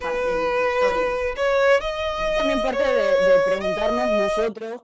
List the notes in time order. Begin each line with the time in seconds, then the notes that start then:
0.00 B4
1.36 C#5
1.81 D#5
2.73 C#5
3.60 D#5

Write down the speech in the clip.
parte de nuestra historia. Eh, también parte de, preguntarnos nosotros